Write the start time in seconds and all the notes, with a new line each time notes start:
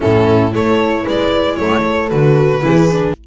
0.00 A2 C#4 E4 A4
0.51 A3 E4 A4 C#5
1.03 G#3 B4 D5
1.56 A3 A4 C#5
2.09 D3 F#4 B4
2.62 E3 E4 G#4
2.92 D4